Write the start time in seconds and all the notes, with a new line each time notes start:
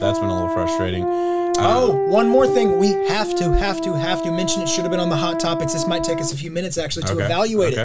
0.00 E4
0.92 F4
1.81 G4
3.19 F4
3.63 E4